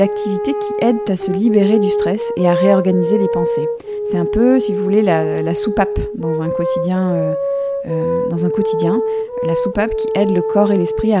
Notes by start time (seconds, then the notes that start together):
0.00 G#4
1.19 G4
1.44 G#4
2.16 A#4
2.37 C5
2.84 A#4
3.83 G#4
6.19 A#4
6.43 C5
6.92 C#5
7.86 B4
8.33 A4
9.27 B4
9.73 A4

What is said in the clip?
activités qui aident à se libérer du stress et à réorganiser les pensées. C'est un peu, si vous voulez, la, soupape dans un quotidien. Euh, euh, dans un quotidien, la soupape qui aide le corps et l'esprit à